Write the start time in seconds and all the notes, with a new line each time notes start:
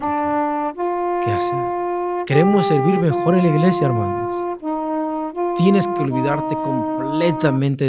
0.00 D4
0.74 F4
2.28 G4
3.04 F4
4.59 D#4
5.32 F4
6.07 D#4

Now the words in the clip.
que, que hacer. Queremos servir mejor en la iglesia, hermanos. Tienes que olvidarte completamente